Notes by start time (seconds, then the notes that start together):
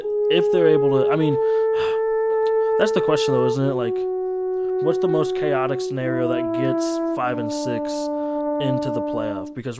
0.00 G#4
1.19 A4
3.61 F#4
6.01 E4
7.21 D4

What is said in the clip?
if they're able to i mean that's the question though isn't it like what's the most chaotic scenario that gets five and six into the playoff because